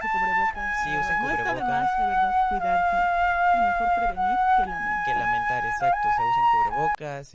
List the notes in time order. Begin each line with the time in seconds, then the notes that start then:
0.00 A5
0.54 G#5
1.57 F#5
2.59 F5
4.14 F#5
4.66 G#5
5.80 F5
5.92 G#5
6.17 A#5
6.70 G#5